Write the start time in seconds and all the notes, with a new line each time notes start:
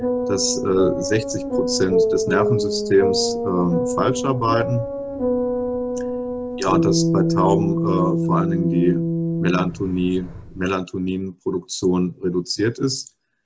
0.00 B3
0.76 C#4
1.50 B3
1.90 A3
2.26 G#3
2.98 A#3
3.69 B3
4.47 C#4
5.19 B3
6.68 E3